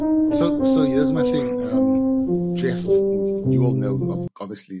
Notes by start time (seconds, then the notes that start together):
0.00 D#4
0.30 D4
0.59 C4
1.15 B3
1.71 C4
2.26 F3
2.86 G3
3.44 C3
4.00 F3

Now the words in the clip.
So, so here's my thing. Um, Jeff, you all know, obviously